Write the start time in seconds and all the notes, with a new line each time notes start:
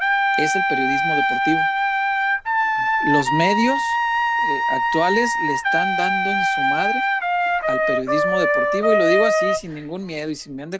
0.00 G5
2.44 A5
3.24 A#5
5.64 G5
7.21 F5
7.61 D#5
8.07 D5
8.81 D#5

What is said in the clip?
es el periodismo deportivo. Los medios eh, actuales le están dando en su madre al periodismo deportivo y lo digo así sin ningún miedo y sin me han de